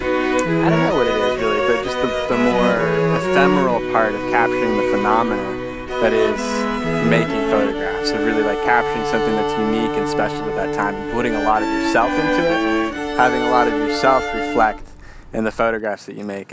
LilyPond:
<<
  \new Staff \with { instrumentName = "violin" } { \time 4/4 \tempo 4 = 130 b'4. cis''8 dis''4 cis''4 | dis''4 e''8 dis''8 cis''2 | b'1~ | b'8. dis''4 e''2~ e''16~ |
e''8. fis''2.~ fis''16~ | fis''1~ | fis''8 g''8 a''4 g''2 | fis''2 f''2 | }
  \new Staff \with { instrumentName = "violin" } { \time 4/4 fis'4 gis'8 ais'8 b'4 cis''4 | b'2. ais'4 | fis'1~ | fis'8. b'2 gis'4 a'16~ |
a'1~ | a'1~ | a'2 b'4 cis''4 | a'1 | }
  \new Staff \with { instrumentName = "viola" } { \time 4/4 dis'4 e'4 fis'2~ | fis'4 b4 gis'4 fis'4 | dis'1~ | dis'8. fis'4 b2 cis'16~ |
cis'8. d'2.~ d'16~ | d'1~ | d'4 e'4 d'4 e'4 | d'1 | }
  \new Staff \with { instrumentName = "cello" } { \time 4/4 b4 e4 b4 ais4 | b8 ais8 gis8 fis8 e4 fis4 | b,1~ | b,8. b8 a8 gis4 e4 a16~ |
a8. d'2 d4~ d16~ | d1 | d'4 cis'4 b4 a4 | d'1 | }
>>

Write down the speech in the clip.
I don't know what it is really, but just the, the more ephemeral part of capturing the phenomena that is making photographs, of really like capturing something that's unique and special to that time and putting a lot of yourself into it, having a lot of yourself reflect in the photographs that you make.